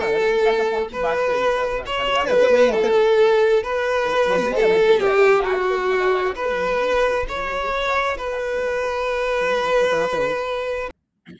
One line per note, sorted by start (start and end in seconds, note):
0.00 0.88 A4
0.92 1.83 B4
1.86 2.26 C#5
2.26 2.72 B4
2.72 3.63 A4
3.63 4.54 B4
4.55 5.00 A4
5.00 5.43 G4
5.43 6.34 F#4
6.35 7.26 B4
7.28 8.17 C#5
8.17 10.89 B4